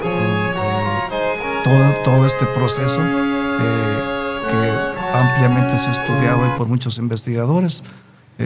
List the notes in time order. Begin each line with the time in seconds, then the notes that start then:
0.00 F3 G#4 C#5 G#5
0.54 F#3 F#4 A#5
0.84 F4
1.09 G#3 D#4 C5 G#5
1.39 C#4 A#4
1.66 D#4 C5
2.22 G#4 D#5
2.73 C#4 C#5 F5
4.41 A3 C#4 F#5
4.68 G#3
4.95 F#3 F#4 A5
5.48 C#4 G#5
6.07 C#3 F4
6.36 B4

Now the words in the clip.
mm, todo, todo este proceso que ampliamente se ha estudiado hoy por muchos investigadores